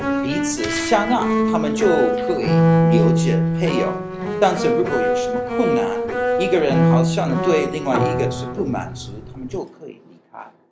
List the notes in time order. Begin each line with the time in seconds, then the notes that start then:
0.00 C#4
0.29 D4
0.57 E4
1.19 A3
1.82 B3
2.45 E3
3.67 F#3
4.25 G#3
4.56 A#3
4.88 B3
5.49 A#3
6.11 B3
6.70 E3
7.33 F#3
7.97 B2